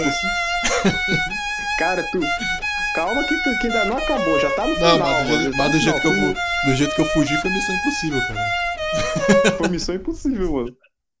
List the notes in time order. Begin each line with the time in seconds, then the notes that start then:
0.00 F5
0.89 F#5
1.29 G#5
2.21 F5
2.39 F#5
2.61 G#5
3.07 F#5
3.69 F5
3.98 D#5
4.16 C#5
4.60 D#5
5.05 F5
5.25 F#5
5.52 G#5
5.90 F#5
6.34 F5
6.81 D#5
7.26 F5
7.44 G#5
8.10 F#5
8.35 F5
8.77 D#5
9.19 C#5